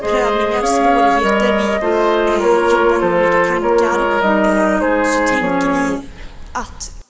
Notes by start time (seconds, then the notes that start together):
0.00 G#3 G#4 C5 D#5
0.61 C#4 C#5 F5
1.20 G3 A#4 D#5
1.80 A3 F4 C5
2.39 A#3 A#4 C#5
3.00 F3 A4 C5
3.61 A#3 A#4 C#5
3.91 G#3
4.21 G3 D#4 D#5
4.80 G#3 G#4 C5
5.40 F3 C#4 C#5